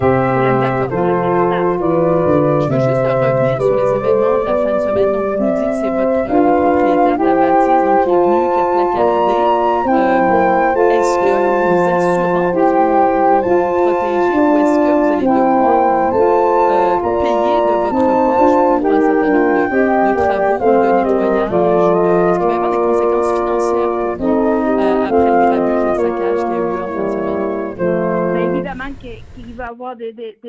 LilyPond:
<<
  \new Staff \with { instrumentName = "flute" } { \time 4/4 \tempo 4 = 67 e''4 c''4 d''4 e''4 | d''2 e''4 f''4 | g''4 a''4 ais''4 g''4 | a''2 g''4 a''4~ |
a''4 g''4 a''4 ais''4 | a''4 g''2 f''8 dis''8 | d''8 dis''8 d''2 dis''4 | f''8 dis''8 cis''2 c''4 | }
  \new Staff \with { instrumentName = "horn" } { \time 4/4 c''4 a'4 b'4 c''4 | b'8 c''8 d''4. c''8 b'4 | c''2 d''4 c''4~ | c''1 |
d''4 c''2 d''4 | c''4 ais'4 dis''8 d''8 c''8 ais'8 | a'4 ais'2 a'8 g'8 | f'2 e'4 f'4 | }
  \new Staff \with { instrumentName = "saxophone" } { \time 4/4 g'4 f'2 g'4~ | g'2. f'4 | g'4 f'2 e'4 | f'2 g'4 f'4~ |
f'4 e'4 f'2 | dis'8 f'8 g'8 f'8 g'4 c'4 | f'2. dis'4 | c'4 ais4 g4 a4 | }
  \new Staff \with { instrumentName = "tuba" } { \time 4/4 c4 f4 e8 d8 c4 | g8 a8 b8 g8 c'4 d'4 | e'4 f'4 ais4 c'8 ais8 | a8 g8 f4 e'4 f'4 |
d'4 c'8 ais8 a4 ais4 | c'8 d'8 dis'8 d'8 c'8 ais8 a8 g8 | f4 ais2 c'4 | a4 ais2 f4 | }
>>